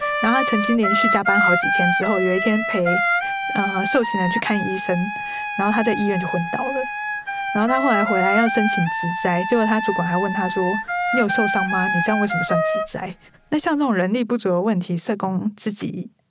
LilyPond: \new Staff \with { instrumentName = "trumpet" } { \time 4/4 \tempo 4 = 149 d''2 e''4 f''4 | g''4 e''2 f''4 | g''2 ais''4 gis''4~ | gis''1~ |
gis''2 g''4 e''4 | f''4 g''4 a''2~ | a''2. f''4 | g''4 gis''4 g''8 f''8 dis''4 | }